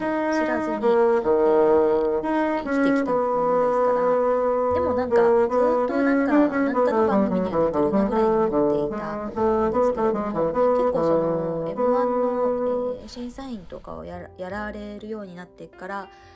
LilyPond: \new Staff \with { instrumentName = "bassoon" } { \time 4/4 \tempo 4 = 148 dis'2 ais4 dis4~ | dis4. dis'4 cis'4 b8~ | b1~ | b8 ais4 b4 cis'4 d'8 |
cis'8 b8 a8 g8 fis8 e8 d8 g8 | a4 d4 gis4 a4 | b8 a8 gis8 e8 b4 e4~ | e4 b2. | }